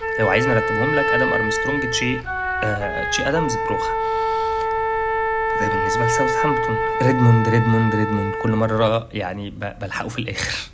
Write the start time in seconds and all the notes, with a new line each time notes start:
0.00 A4
2.24 F#4
2.79 G#4
3.34 A4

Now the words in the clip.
لو عايز نرتبهم لك أدم أرمسترونج تشي تشي ادمز بروخا. ده بالنسبة لساوثهامبتون ريدموند ريدموند ريدموند. كل مرة يعني بلحقه في الآخر.